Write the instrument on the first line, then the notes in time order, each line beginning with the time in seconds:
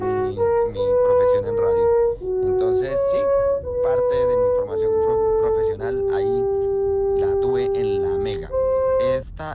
horn
0.00 F#4
0.36 A#4
0.75 B4
1.43 A#4
2.20 F#4
2.87 C#5
3.63 B4
4.68 A4
5.78 G4
8.49 C5